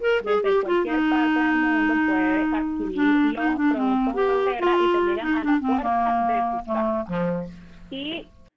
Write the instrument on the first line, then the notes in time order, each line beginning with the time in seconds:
clarinet
0.00 A#4
0.23 G#4
0.43 G4
0.65 F4
0.85 D#4
2.93 D4
3.35 D#4
3.55 D4
3.74 C4
4.13 G4
4.58 F4
5.20 D#4
5.41 D4
5.60 C4
5.81 A#3
6.65 A3
7.06 F3